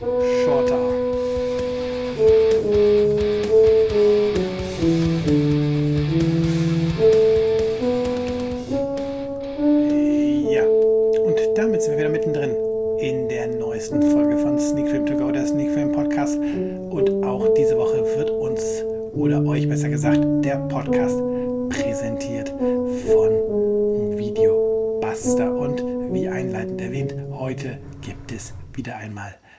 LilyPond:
\new Staff \with { instrumentName = "tuba" } { \time 4/4 \tempo 4 = 69 b2~ b8 a8 gis4 | a8 gis8 fis8 e8 d4 e4 | a4 b4 cis'4 d'4 | a1 |
d'2. fis8 g8 | a2 d4 d'8 cis'8 | b4 cis'4 b8 a8 gis4 | a4 b4 fis4 cis4 | }